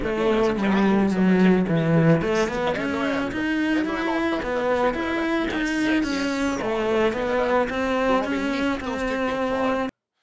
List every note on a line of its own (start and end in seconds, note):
0.02 0.56 A3
0.56 1.10 G3
1.10 1.65 F#3
1.68 2.21 E3
2.21 2.48 A3
2.48 2.75 B3
2.76 3.31 C#4
3.31 3.85 D#4
3.85 4.40 E4
4.42 4.93 B3
4.93 5.48 E4
5.51 6.03 D#4
6.03 6.58 C#4
6.61 7.13 A3
7.13 7.68 B3
7.69 8.24 C4
8.24 8.79 C#4
8.80 9.89 C4